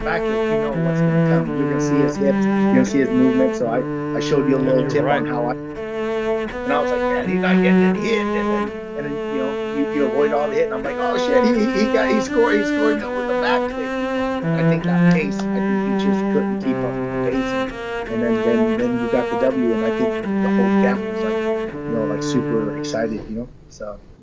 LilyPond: \new Staff \with { instrumentName = "cello" } { \time 4/4 \tempo 4 = 83 a4 e4 d4 g4 | a4 d2. | a4 b4 fis4 gis4 | a2. b4 |
c'4 d'4 b4 c'4 | e8 f8 g2 c4 | c'8 ais8 a4 ais4 a4 | g4 a4 d2 | }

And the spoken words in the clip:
back kick, you know what's going to come. You're going to see his hips, you're going to see his movement. So I I showed you a little tip right. on how I And I was like, man, he's not getting any hit. And then, and then, you know, you, you avoid all the hit. And I'm like, oh shit, he, he got, he scored, he scored with a back kick, you know. And I think that pace, I think he just couldn't keep up with the pace. And, and then, then, then you got the W. And I think the, the whole camp was like, you know, like super excited, you know. So.